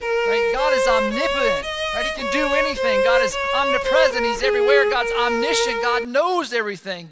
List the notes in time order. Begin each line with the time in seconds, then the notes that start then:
0.01 A#4
0.55 C5
1.10 C#5
1.62 D#5
2.19 C#5
2.75 C5
3.31 C#5
3.84 C5
4.10 A#4
4.40 G#4
4.95 A#4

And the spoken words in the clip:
Right? God is omnipotent. Right? He can do anything. God is omnipresent. He's everywhere. God's omniscient. God knows everything.